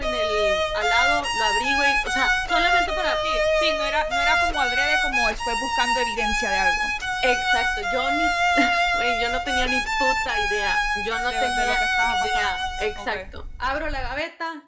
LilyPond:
\new Staff \with { instrumentName = "violin" } { \time 4/4 \tempo 4 = 146 dis''2 f''4 ais''4 | gis''4 fis''4 f''4 dis''4~ | dis''2 f''4 fis''4~ | fis''8 gis''8 ais''2 gis''4~ |
gis''4 fis''2 f''4~ | f''2. fis''8 gis''8 | a''4 gis''2 fis''4~ | fis''1 | }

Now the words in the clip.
en el al lado, lo abrí, güey. O sea, solamente para Sí, sí, no era, no era como adrede, como estoy buscando evidencia de algo. Exacto, yo ni, güey, yo no tenía ni puta idea. Yo no De- de tenía lo que estaba idea. pasando. Exacto. Abro la gaveta,